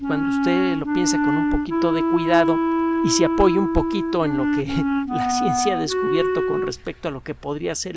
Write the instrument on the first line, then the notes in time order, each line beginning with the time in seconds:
clarinet
0.00 C#4
0.82 D4
1.67 E4
4.19 D4
4.64 C#4
5.05 B3
5.87 F#4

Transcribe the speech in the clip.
cuando usted lo piensa con un poquito de cuidado y se apoya un poquito en lo que la ciencia ha descubierto con respecto a lo que podría ser